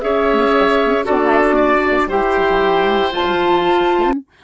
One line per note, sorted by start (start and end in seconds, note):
0.00 1.06 C#4
0.00 1.04 G#4
0.00 1.05 C#5
0.00 1.03 E5
1.04 2.10 D4
1.04 2.07 F#4
1.04 1.55 A4
1.04 2.09 D5
1.55 2.07 D5
2.08 3.12 E4
2.08 3.11 G4
2.08 4.13 C5
2.08 3.13 G5
3.11 4.13 F4
3.11 4.13 A5